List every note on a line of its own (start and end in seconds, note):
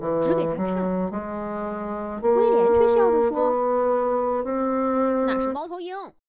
0.00 0.56 E3
0.57 1.11 F#3
1.11 2.21 G#3
2.21 3.32 A#3
3.33 4.44 B3
4.44 5.55 C4